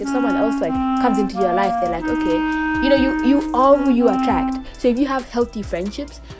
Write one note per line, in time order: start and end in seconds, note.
0.00 0.64 C#4
0.64 1.31 C4
1.31 1.98 A#3
1.98 3.64 D#4
3.66 3.95 C#4
3.95 4.62 C4